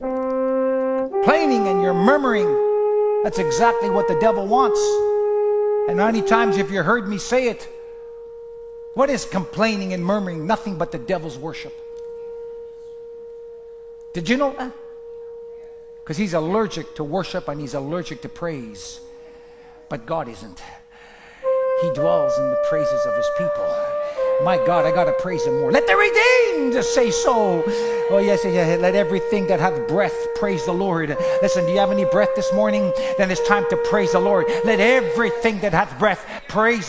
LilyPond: \new Staff \with { instrumentName = "horn" } { \time 4/4 \tempo 4 = 54 c'4 g'4 gis'4 ais'4 | gis'4. g'8 ais'2~ | ais'1~ | ais'1~ |
ais'2.~ ais'16 c''8 d''16~ | d''4.~ d''16 c''4 ais'4~ ais'16~ | ais'1 | c''2 ais'2 | }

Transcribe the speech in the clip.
Complaining and you're murmuring. That's exactly what the devil wants. And many times, if you heard me say it, what is complaining and murmuring? Nothing but the devil's worship. Did you know that? Because he's allergic to worship and he's allergic to praise. But God isn't. He dwells in the praises of his people. My God, I got to praise him more. Let the redeemed say so. Oh, yes, yes, let everything that hath breath praise the Lord. Listen, do you have any breath this morning? Then it's time to praise the Lord. Let everything that hath breath praise